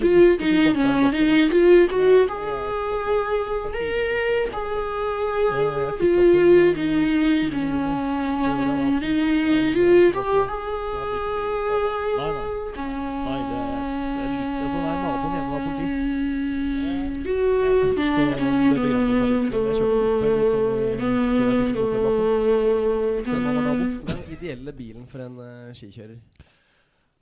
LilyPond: \new Staff \with { instrumentName = "viola" } { \time 4/4 \tempo 4 = 80 f'8 dis'8 cis'8 dis'8 f'8 fis'8 gis'4~ | gis'4 ais'4 gis'2 | f'4 dis'4 cis'2 | dis'4 f'8 g'8 gis'2~ |
gis'4 cis'2.~ | cis'2. fis'4 | d'8 cis'8 b4 a2 | b4 a2 b4 | }